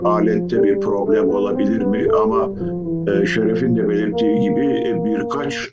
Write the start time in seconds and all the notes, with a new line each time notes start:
0.00 F3
0.54 G3
1.05 A3
1.29 B3
1.54 C4
1.79 B3
2.06 A3
2.30 G3
2.60 F3
2.82 E3
3.10 F3
4.12 A#3